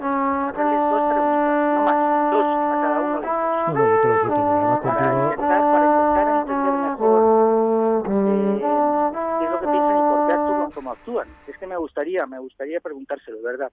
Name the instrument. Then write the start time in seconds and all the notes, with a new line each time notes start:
trombone
0.00 C#4
0.54 D4
3.23 E4
3.75 A4
4.28 D4
4.83 E4
5.39 D4
6.46 C#4
6.97 A3
8.06 G3
8.59 D4
9.12 E4
9.63 D4